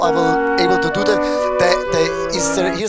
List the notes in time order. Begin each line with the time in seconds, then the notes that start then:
0.00 A#3 C#4 F#4 F#5
0.90 B3 D4 D5
1.38 F#4 B4
1.84 E3 G4 C#5
2.32 C#4 A#4 D5
2.54 G#4 E5